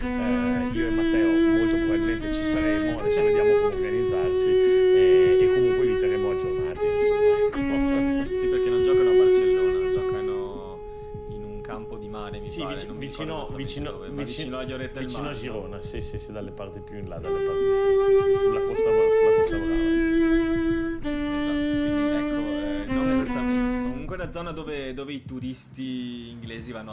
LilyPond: \new Staff \with { instrumentName = "viola" } { \time 4/4 \tempo 4 = 80 b4 e'2 dis'4 | gis'4 fis'2.~ | fis'4 gis'4 cis'4 fis'4~ | fis'2 gis'2~ |
gis'1~ | gis'2. g'4~ | g'4 a'4 e'2 | d'2~ d'8 c'8 b4 | }